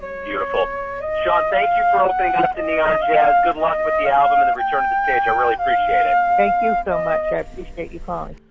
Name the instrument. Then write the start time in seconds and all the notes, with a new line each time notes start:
flute
0.00 C#5
1.01 D#5
1.51 F5
2.02 F#5
2.54 D#5
3.01 F5
3.56 D#5
4.04 F5
4.57 G5
5.57 F5
6.87 D#5